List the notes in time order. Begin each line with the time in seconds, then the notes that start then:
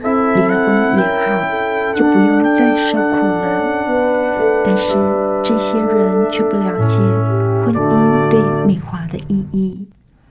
0.00 C4 E4 A4 E5
0.49 F#5
0.95 C#4 A#4 G5
1.49 A4
1.94 D4 F#5
2.43 G5
2.95 F#5
3.39 C#4
3.86 B3 B4
4.37 A3
4.88 G3 E5
5.82 A3 A4
6.77 A2 C#4
7.27 G4
7.73 D3 A3 F#4 D5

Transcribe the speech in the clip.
离了婚也好，就不用再受苦了。但是这些人却不了解婚姻对美华的意义，